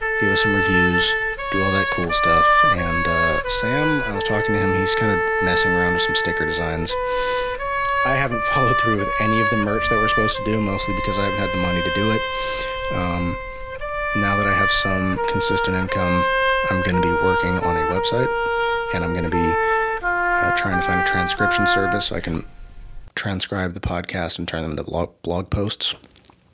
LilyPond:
\new Staff \with { instrumentName = "oboe" } { \time 4/4 \tempo 4 = 87 a'2 cis''4 d''4 | cis''4 b'4 a'2~ | a'2 b'4 cis''4 | d''4 cis''4 d''4 c''4~ |
c''1 | d''2 ais'4 c''4~ | c''8 ais'4 a'8 ais'2 | a'4 f'4 g'4 f'4 | }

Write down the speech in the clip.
give us some reviews, do all that cool stuff. And uh, Sam, I was talking to him. He's kind of messing around with some sticker designs. I haven't followed through with any of the merch that we're supposed to do, mostly because I haven't had the money to do it. Um, now that I have some consistent income, I'm going to be working on a website and I'm going to be uh, trying to find a transcription service so I can transcribe the podcast and turn them into blog, blog posts.